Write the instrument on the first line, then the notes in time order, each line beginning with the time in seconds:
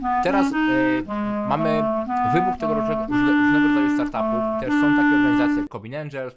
clarinet
0.00 B3
0.27 C#4
0.50 D#4
1.05 G#3
1.56 A3
2.05 B3
2.58 A3
3.08 D4
4.13 A3
4.65 D4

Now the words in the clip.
teraz y, mamy wybuch tego różnego, różne- różnego rodzaju startupów i też są takie organizacje jak Combin Angels